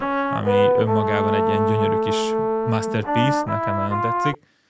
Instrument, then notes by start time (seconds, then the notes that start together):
trombone
0.00 C#4
0.45 B3
0.85 A3
3.06 D4
3.47 E4
3.90 F4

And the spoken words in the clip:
ami önmagában egy ilyen gyönyörű kis masterpiece, nekem nagyon tetszik,